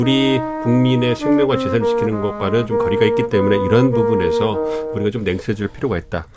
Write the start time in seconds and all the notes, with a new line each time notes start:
0.00 D#4
1.19 D4
1.48 C4
1.79 A#3
2.10 G#3
2.69 A#3
3.30 B3
3.90 A#3
4.49 D#3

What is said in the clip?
우리 국민의 생명과 재산을 지키는 것과는 좀 거리가 있기 때문에 이런 부분에서 우리가 좀 냉정해질 필요가 있다.